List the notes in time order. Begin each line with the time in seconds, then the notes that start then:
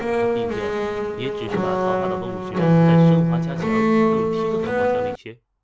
0.00 A#3
0.49 G#3
1.55 F#3
2.58 E3
3.62 A3
4.66 B3